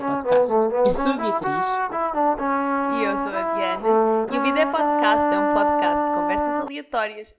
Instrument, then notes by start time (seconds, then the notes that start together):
trombone
0.00 C#4
0.24 B3
0.47 A3
0.70 B3
0.96 C#4
1.18 E4
1.43 F#4
1.92 E4
2.13 D4
2.38 C#4
3.32 E4
3.80 A3
4.28 C#4
4.76 D4